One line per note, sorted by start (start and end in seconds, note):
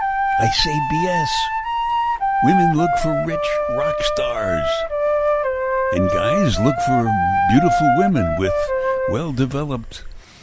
0.00 0.54 G5
0.56 1.63 A5
1.63 2.17 A#5
2.20 2.74 G5
2.77 2.99 F5
2.99 3.26 E5
3.29 4.34 D5
4.34 4.88 E5
4.89 5.43 D5
5.43 5.95 C5
5.95 6.49 D5
6.53 6.75 E5
6.75 7.02 F5
7.05 7.55 G5
7.55 8.09 F5
8.14 8.41 E5
8.43 8.67 D5
8.67 9.21 C5